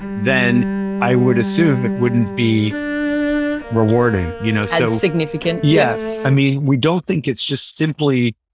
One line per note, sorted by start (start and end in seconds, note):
0.00 2.70 G3
2.70 3.60 D4
3.60 5.42 A#3
5.45 6.35 A3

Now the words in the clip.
then I would assume it wouldn't be rewarding, you know, as so significant. Yes. Yeah. I mean, we don't think it's just simply